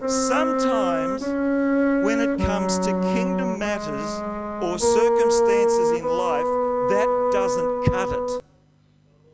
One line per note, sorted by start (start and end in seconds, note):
0.00 1.19 C4
1.19 2.37 C#4
2.37 3.57 F#3
3.59 4.79 G#3
4.79 5.99 A#3
6.00 8.40 B3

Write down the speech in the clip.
sometimes when it comes to kingdom matters or circumstances in life, that doesn't cut it.